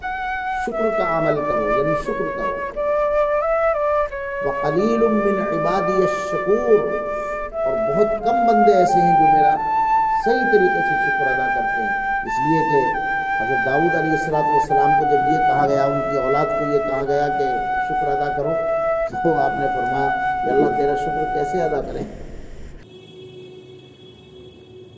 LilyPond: \new Staff \with { instrumentName = "flute" } { \time 4/4 \tempo 4 = 88 fis''4 e''4 d''4 cis''4 | d''4 e''8 d''8 cis''4 d''4~ | d''2. e''4 | f''4 g''4 a''4 g''4~ |
g''2 a''4 g''4~ | g''4 a''8 g''8 fis''4 e''4~ | e''4 fis''2 e''4 | fis''1 | }